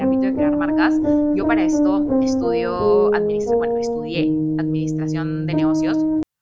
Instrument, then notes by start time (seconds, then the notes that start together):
tuba
0.00 C4
0.37 D4
0.67 D#4
1.03 D4
1.42 D#4
1.72 D4
2.08 C4
2.42 A#3
2.79 G#3
3.46 A#3
4.13 D#3
5.52 D#4